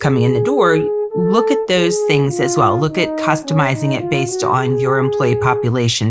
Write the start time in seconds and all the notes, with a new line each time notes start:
0.00 G#4
1.10 A4
1.73 G#4
2.28 F4
2.85 D#4
3.42 C#4
3.71 D#4
3.98 F4
4.27 F#4
4.55 G#4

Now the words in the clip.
coming in the door, look at those things as well. Look at customizing it based on your employee population